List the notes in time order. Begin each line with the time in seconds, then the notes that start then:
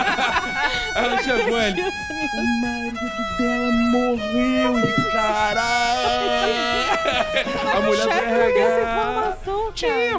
0.00 F#5
1.16 G5
1.51 F#5
1.74 G#5
2.95 E5
4.17 D#5
4.73 E5
5.33 F#5
5.93 D#5
6.55 E5
7.13 D#5
7.44 C#5
8.28 B4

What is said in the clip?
Ela chegou, ele. O marido dela morreu. Ele, caralho. A mulher do essa RH. informação, Tinha,